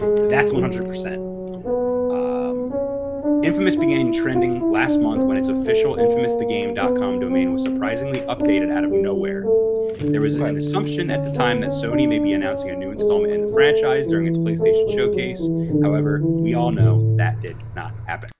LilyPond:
\new Staff \with { instrumentName = "tuba" } { \time 4/4 \tempo 4 = 111 gis4 fis2 b4~ | b4 cis'4 d'4 e'4 | f'8 e'8 d'8 c'4 a8 ais4~ | ais8 b4 c'4 cis'4 d'8~ |
d'8 g4 a4 d4.~ | d8 cis'8 b8 cis'8 d'4 cis'4 | gis4 a4 e4 a8 gis8 | fis8 e8 d4 e4 a,4 | }